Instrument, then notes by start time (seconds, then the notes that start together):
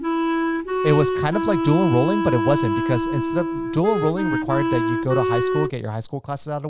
clarinet
0.00 E4
0.64 F#4
1.29 E4
3.81 G#4
4.13 D#4
4.45 E4
5.06 F#4